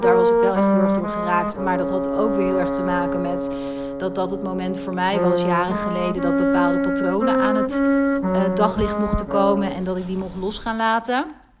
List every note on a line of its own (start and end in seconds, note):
0.00 0.51 A#3
0.54 1.01 G3
1.01 1.52 G#3
1.54 5.12 C#3
5.12 5.63 F3
5.67 6.15 G#3
6.15 7.17 C#4
7.19 7.69 C4
7.69 8.20 C#4
8.21 8.73 F#3
8.75 9.25 G#3
9.25 9.76 C#3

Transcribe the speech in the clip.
Daar was ik wel echt heel erg door geraakt. Maar dat had ook weer heel erg te maken met dat dat het moment voor mij was jaren geleden dat bepaalde patronen aan het uh, daglicht mochten komen en dat ik die mocht los gaan laten.